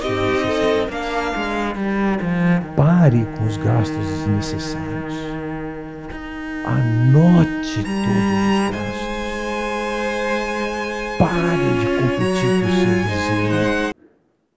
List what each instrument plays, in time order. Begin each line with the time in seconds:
0.00 cello C4, viola D#4, violin G4 D#5
0.47 violin A4
0.88 cello A#3, viola D4, violin A#4 F5
1.35 cello G#3
1.75 cello G3, viola D#4, violin G5
2.21 cello F3
2.61 cello D#3
6.10 cello D#4
7.84 cello G3, violin A#5
8.70 cello G#3, violin C5 G#5
11.31 cello C#4, viola F4, violin C#5
12.18 cello F#3, viola F#4, violin A#5
12.62 viola F4, violin G#5
13.07 cello G#3, viola D#4, violin C5
13.49 violin F#5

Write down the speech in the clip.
suas necessidades. Pare com os gastos desnecessários. Anote todos os gastos. Pare de competir com o seu vizinho.